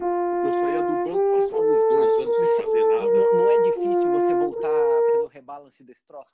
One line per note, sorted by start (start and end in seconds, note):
0.00 1.11 F4
1.11 1.49 G4
1.52 2.25 A4
2.25 2.62 A#4
2.64 3.00 A4
3.00 3.75 A#4
3.76 4.51 F4
4.52 5.27 A#4